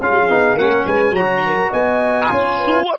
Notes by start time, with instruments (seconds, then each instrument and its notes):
0.00 tuba C#4, trombone F4, horn G#4, trumpet F5
0.29 tuba B3, trombone D#4
0.54 tuba A#3, trombone C#4, trumpet F#5
0.60 horn A#4
0.85 tuba G#3, horn B4, trumpet G#5
1.12 tuba F#3, trombone F#4, horn C#5, trumpet A#5
1.45 horn A#4
1.70 tuba B3, horn D#5, trumpet G#5
2.27 tuba C#4, trombone F4, horn C#5
2.58 horn B4